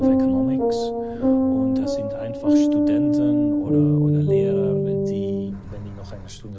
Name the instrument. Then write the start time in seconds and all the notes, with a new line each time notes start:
tuba
0.00 C4
0.58 A#3
1.21 C4
1.82 C#4
2.43 D4
3.66 D3
4.26 G3